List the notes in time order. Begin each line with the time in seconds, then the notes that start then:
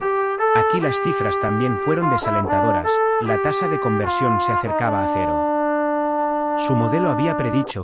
0.01 G4
0.39 A4
0.81 G4
2.01 F4
2.24 E4
2.47 D4
2.84 A4
3.25 G4
4.04 F4
4.65 D#4
4.84 D4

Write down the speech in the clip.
Aquí las cifras también fueron desalentadoras, la tasa de conversión se acercaba a cero. Su modelo había predicho